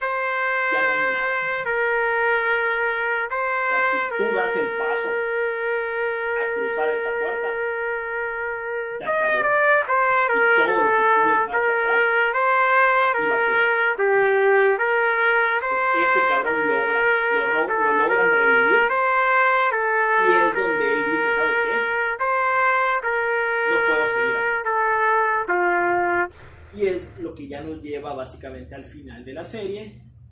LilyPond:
\new Staff \with { instrumentName = "trumpet" } { \time 4/4 \tempo 4 = 73 c''2 ais'2 | c''4 ais'2.~ | ais'2. dis''8 d''8 | c''8 ais'8 a'4 ais'4 c''4 |
ais'4 g'4 ais'4 c''4 | ais'4. a'8 ais'4 c''4 | a'4 ais'2 c''4 | ais'2 a'4 f'4 | }